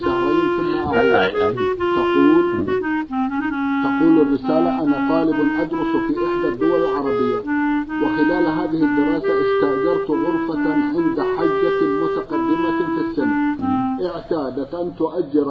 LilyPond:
\new Staff \with { instrumentName = "clarinet" } { \time 4/4 \tempo 4 = 137 f'2 ais'4 gis'8 fis'8 | f'2 fis'8 dis'8 c'8 cis'16 dis'16 | cis'2 c'4 cis'4 | dis'4 e'4 f'4 g'4 |
gis'4 d'4 dis'2 | d'4 g'2 e'4 | d'4 e'8 fis'8 g'2 | e'2 d'4 c'4 | }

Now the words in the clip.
شهرين ثم أعود. تقول تقول الرسالة أنا طالب أدرس في إحدى الدول العربية. وخلال هذه الدراسة استأجرت غرفة عند حجة متقدمة في السن. اعتادت أن تؤجر